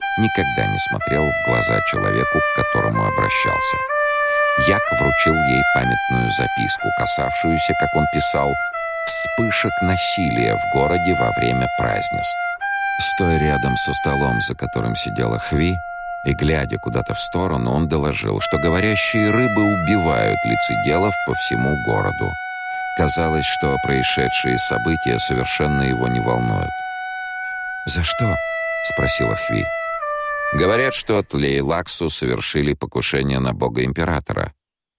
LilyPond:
\new Staff \with { instrumentName = "trumpet" } { \time 4/4 \tempo 4 = 62 g''4 e''4 d''4 c''4 | d''4 e''8 f''8 g''4 f''4~ | f''4 e''4 f''2~ | f''4 g''2 f''4~ |
f''2. e''4~ | e''8 f''4. fis''2~ | fis''1~ | fis''4 e''2 d''4 | }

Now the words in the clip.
никогда не смотрел в глаза человеку, к которому обращался. Як вручил ей памятную записку, касавшуюся, как он писал, вспышек насилия в городе во время празднеств. Стоя рядом со столом, за которым сидела Хви, и глядя куда-то в сторону, он доложил, что говорящие рыбы убивают лицеделов по всему городу. Казалось, что происшедшие события совершенно его не волнуют. "За что?" спросила Хви. "Говорят, что Тлейлаксу совершили покушение на бога императора".